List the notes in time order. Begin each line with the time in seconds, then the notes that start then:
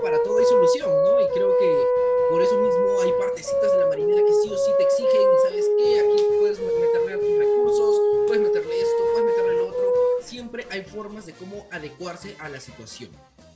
0.00 A#4
0.26 B4
0.80 C#5
1.29 B4
3.44 C#5
3.94 G#4
4.47 C#5
5.00 C5
5.50 G#4
6.58 A#4
7.10 G#4
8.65 A#4
9.71 B4